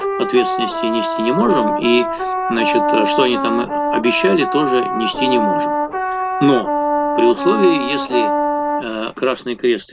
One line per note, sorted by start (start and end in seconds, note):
0.00 0.35 G4
0.35 0.70 F#4
0.70 1.44 E4
1.47 1.81 D4
1.81 2.18 E4
2.18 2.55 F#4
2.56 3.30 D4
3.30 3.67 C#4
3.68 4.02 D4
4.02 4.39 E4
4.39 5.13 F#4
5.15 5.90 D4
5.92 6.64 F#4
6.64 7.35 D4
7.35 8.09 C#4
8.11 8.85 D4